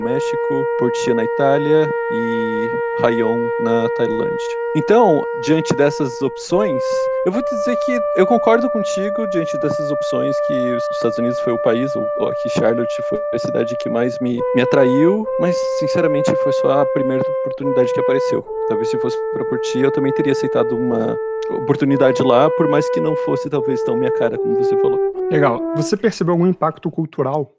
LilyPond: \new Staff \with { instrumentName = "horn" } { \time 4/4 \tempo 4 = 74 ais'1~ | ais'1 | c''4 d''2.~ | d''1~ |
d''4.~ d''16 b'4 c''4~ c''16~ | c''4.~ c''16 b'4 a'4~ a'16~ | a'2. b'4~ | b'4 a'4 g'4 fis'8 e'8 | }